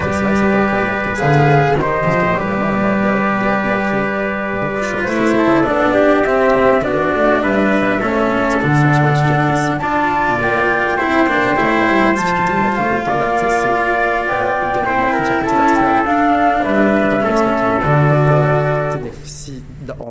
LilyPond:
<<
  \new Staff \with { instrumentName = "flute" } { \time 4/4 \tempo 4 = 101 d''2 f''4 dis''4 | d''1~ | d''8 c''4 d''4 e''4 d''8~ | d''8 e''2 fis''4.~ |
fis''8 a''4 g''2~ g''8~ | g''8 a''4 f''2~ f''8 | g''2 a''8 g''8 f''4 | e''2 d''2 | }
  \new Staff \with { instrumentName = "trumpet" } { \time 4/4 b'2. c''4 | b'1~ | b'4 a'4 g'4. fis'8~ | fis'8 b'4 a'2~ a'8~ |
a'8 d''2 c''4.~ | c''2 d''2~ | d''4 c''8 ais'8 a'2 | b'4 a'2. | }
  \new Staff \with { instrumentName = "cello" } { \time 4/4 g'2 gis'4 g'4~ | g'1 | f'8 e'4 d'4 c'4 d'8~ | d'4. cis'4 d'4.~ |
d'8 f'2 e'8 d'8 e'8~ | e'8 f'2.~ f'8~ | f'4 e'2 d'4~ | d'4 cis'4 fis'2 | }
  \new Staff \with { instrumentName = "double bass" } { \time 4/4 g2 d4 dis8 f8 | g1~ | g8 a4 b4 c'4 b8 | a8 g4 a4 d4.~ |
d8 d'4 ais4 c'8 ais8 a8 | g8 f8 g8 a8 ais2 | b4 c'4 cis'4 d'4 | g4 a4 d2 | }
>>